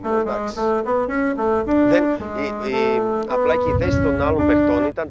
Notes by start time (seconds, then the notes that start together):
0.03 A3
0.24 G#3
0.56 A3
0.85 B3
1.07 C#4
1.36 A3
1.66 D4
2.19 G#3
2.70 A3
3.27 B3
3.79 C#4
4.37 D4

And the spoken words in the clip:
μου, εντάξει. Δεν, η, η, απλά και η θέση των άλλων παιχτών ήταν